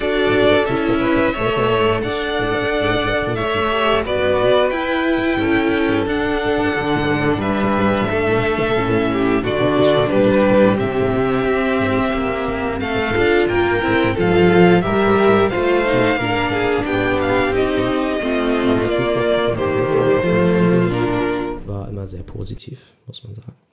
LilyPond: <<
  \new Staff \with { instrumentName = "violin" } { \time 4/4 \tempo 4 = 89 d''4 e''2 fis''4~ | fis''4 e''4 d''4 g''4~ | g''4 fis''2 e''4~ | e''2 d''4 b'4 |
e''2. f''4 | g''4 f''4 e''4 f''4~ | f''4 g''8 f''8 dis''2 | d''4 c''2 ais'4 | }
  \new Staff \with { instrumentName = "violin" } { \time 4/4 a'4. b'8 cis''4 d''4~ | d''4 cis''4 b'2 | a'2. b'4 | a'4. g'8 fis'4 g'4~ |
g'2. a'4 | ais'4 a'4 ais'4 c''4 | ais'8 gis'8 g'2 f'4~ | f'4 g'4 f'2 | }
  \new Staff \with { instrumentName = "viola" } { \time 4/4 fis'4 e'4 a'2~ | a'4. g'8 fis'4 e'4~ | e'4 d'2.~ | d'4 cis'4 d'2 |
c'2.~ c'8 f'8~ | f'8 e'8 f'4 g'4 f'8 dis'8 | d'2 dis'4 c'4 | ais4. a16 g16 a4 d'4 | }
  \new Staff \with { instrumentName = "cello" } { \time 4/4 d'4 cis'4 a4 d'4~ | d'4 a4 b4 e'4 | cis'4 d'4 d4 g4 | a4 a,4 d4 g4 |
c4 c'4 ais4 a8 d'8 | ais8 c'8 f4 g4 a4 | ais4 b4 c'4 a4 | ais4 dis4 f4 ais,4 | }
>>